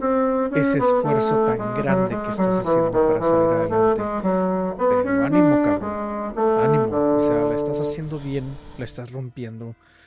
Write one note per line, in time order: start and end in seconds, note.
0.00 0.50 C4
0.50 0.77 C#4
0.79 1.03 B3
1.03 1.56 A3
1.57 1.84 G#3
1.87 2.10 F#3
2.10 2.36 G#3
2.37 2.63 F#3
2.63 2.90 E3
2.92 3.19 D#3
3.19 3.69 E3
3.69 3.95 A3
3.97 4.22 G#3
4.22 4.75 F#3
4.78 5.03 B3
5.03 5.30 C#4
5.30 5.80 D4
5.80 6.33 G#3
6.35 6.88 A3
6.90 7.96 D3